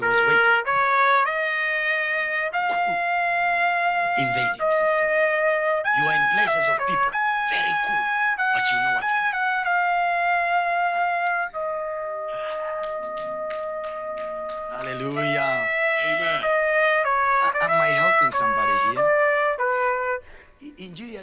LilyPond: \new Staff \with { instrumentName = "trumpet" } { \time 4/4 \tempo 4 = 95 ais'4 cis''4 dis''2 | f''2.~ f''16 dis''8.~ | dis''4~ dis''16 gis''4 e''8 cis''8 gis''8.~ | gis''4~ gis''16 fis''4 gis''8 fis''8 f''8.~ |
f''2~ f''16 dis''4.~ dis''16~ | dis''1 | e''2 dis''4 cis''8. d''16 | e''4 cis''4 d''4 b'4 | }